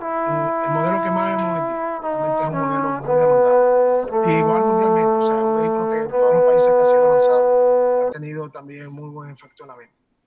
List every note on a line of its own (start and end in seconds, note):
0.00 2.02 E4
2.02 2.51 D#4
2.51 3.02 C#4
3.06 4.08 B3
4.08 6.09 A3
6.09 8.12 B3